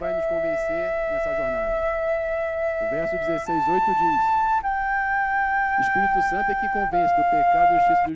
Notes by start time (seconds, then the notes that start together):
0.00 E5
3.46 A5
4.62 G5
6.91 F5